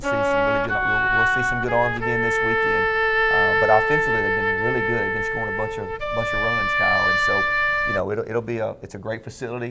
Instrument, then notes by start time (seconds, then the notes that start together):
oboe
0.02 C#4
0.68 F#4
1.67 G#4
2.00 A4
6.00 D5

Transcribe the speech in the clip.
see some really good. We'll, we'll see some good arms again this weekend. Uh, but offensively, they've been really good. They've been scoring a bunch of bunch of runs, Kyle. And so, you know, it'll, it'll be a it's a great facility.